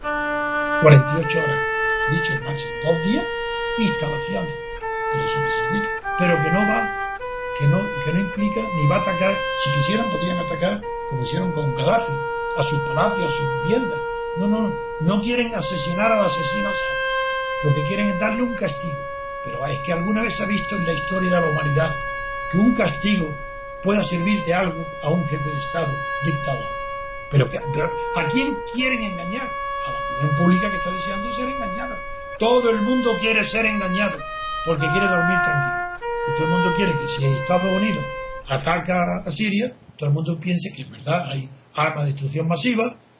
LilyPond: \new Staff \with { instrumentName = "oboe" } { \time 4/4 \tempo 4 = 50 d'4 a'4 ais'2 | a'4 g'4 b'4 c''4~ | c''4 ais'2.~ | ais'4 c''2~ c''8 cis''8~ |
cis''1 | c''8 cis''2~ cis''8 ais'4 | cis''2. c''4 | cis''8 dis''8 f'4 ais'4 c''4 | }